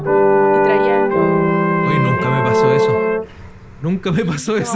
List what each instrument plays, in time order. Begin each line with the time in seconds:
0.00 tuba G3, trombone D4, horn G4, trumpet B4
1.10 tuba E3, trombone G3, trumpet C5
2.14 tuba F#3, trombone A3, horn A4